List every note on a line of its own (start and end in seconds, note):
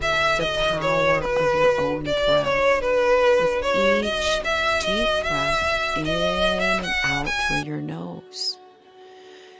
0.02 0.40 E5
0.40 0.80 D#5
0.81 1.20 C#5
1.20 2.01 B4
2.05 2.44 D5
2.44 2.81 C#5
2.81 3.61 B4
3.62 4.02 C#5
4.02 4.42 D#5
4.44 4.82 E5
4.82 5.23 D#5
5.23 6.03 E5
6.05 6.60 D#5
6.60 6.80 E5
6.83 7.23 F#5
7.26 7.63 G#5